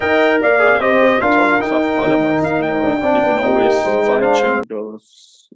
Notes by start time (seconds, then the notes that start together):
0.00 D#4 A#4 D#5 G5
0.41 A#3 D5 F5
0.58 G#4
0.78 C4 G4 C5 D#5
1.20 D4 F4 A#4 F5
1.60 D#4 G5
2.02 D#3
2.42 D#4 F5
2.62 G5
2.83 D4
2.99 C4 D4 D5
3.22 B3
3.41 C4 D#4 G4
3.62 A#3
3.83 G#3 C5
4.04 B4
4.20 D4 C5 F5
4.44 C4